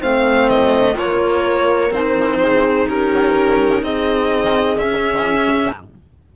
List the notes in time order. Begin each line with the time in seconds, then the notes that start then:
0.00 A3 C4 C5 F5
0.49 D#5
0.93 A#3 F4 A#4 C#5
1.90 C4 D#4 C5
2.40 G#4
2.87 C#4 G4 A#4
3.82 C4 G#4 D#5
4.77 C#4 E5